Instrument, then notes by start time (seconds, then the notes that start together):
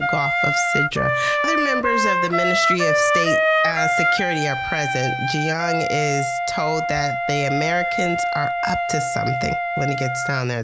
trumpet
0.00 F5
0.95 D5
1.83 C5
2.31 E5
2.78 D5
3.24 D#5
3.75 F5
4.17 G5
5.58 F5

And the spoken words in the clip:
Gulf of Sidra. Other members of the Ministry of State uh, Security are present. Jiang is told that the Americans are up to something when he gets down there.